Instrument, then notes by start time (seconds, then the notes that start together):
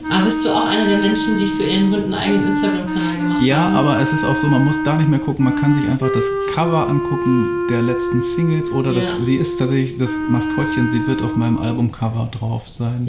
clarinet
0.00 D#4
2.22 D4
2.82 D#4
3.15 D4
3.46 D#4
5.36 D4
5.99 G4
6.58 F4
10.02 D#4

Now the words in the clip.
Aber bist du auch einer der Menschen, die für ihren Hund einen eigenen Instagram-Kanal gemacht ja, haben? Ja, aber es ist auch so, man muss da nicht mehr gucken, man kann sich einfach das Cover angucken der letzten Singles oder das, ja. sie ist tatsächlich das Maskottchen, sie wird auf meinem Albumcover drauf sein.